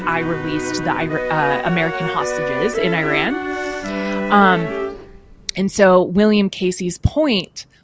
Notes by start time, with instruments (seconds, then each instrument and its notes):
0.00 cello B2 D#4, violin F#4, trumpet B4
1.08 cello B3 F#4, violin B4, trumpet D#5
1.63 cello A#3, violin C#5, trumpet F#5
2.17 cello B3, violin B4, trumpet D5
2.72 cello C#4 E4, violin A4, trumpet E5
3.01 violin G4
3.28 cello D4, violin F#4, trumpet F#5
3.82 cello G3, violin B4, trumpet E5
4.39 cello A3 C#4, violin A4
4.68 violin G4